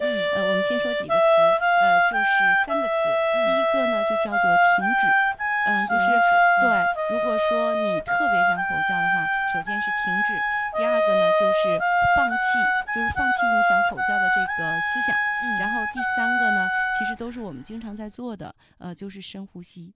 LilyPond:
\new Staff \with { instrumentName = "clarinet" } { \time 4/4 \tempo 4 = 112 d''2 e''4 f''4 | g''4 e''2. | f''4 g''4 gis''4 f''4~ | f''4 dis''2 f''4 |
g''2 gis''2 | dis''2 f''4 fis''4 | gis''8 fis''8 f''4 fis''4 gis''4~ | gis''4.~ gis''16 fis''2~ fis''16 | }